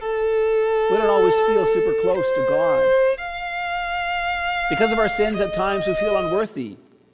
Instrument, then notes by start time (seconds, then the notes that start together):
violin
0.00 A4
2.15 C5
3.17 F5
5.34 D#5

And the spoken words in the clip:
We don't always feel super close to God. Because of our sins, at times we feel unworthy.